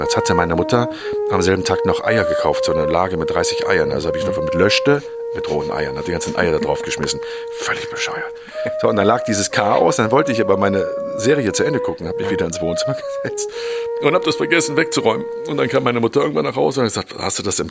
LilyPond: \new Staff \with { instrumentName = "horn" } { \time 4/4 \tempo 4 = 120 ais'4 dis'4 gis'4 ais'4 | d''4 c''4 ais'2 | c''2 ais'2~ | ais'1~ |
ais'4 dis''2 c''4 | cis''2. b'4 | ais'4 dis''4 cis''8 gis'8 ais'4~ | ais'1 | }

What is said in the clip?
Jetzt hatte meine Mutter am selben Tag noch Eier gekauft, so eine Lage mit 30 Eiern. Also habe ich mhm. davon mit löschte, mit rohen Eiern, hat die ganzen Eier da drauf geschmissen. Völlig bescheuert. So, und dann lag dieses Chaos, dann wollte ich aber meine Serie zu Ende gucken, habe mich ja. wieder ins Wohnzimmer gesetzt und habe das vergessen wegzuräumen. Und dann kam meine Mutter irgendwann nach Hause und hat gesagt, hast du das im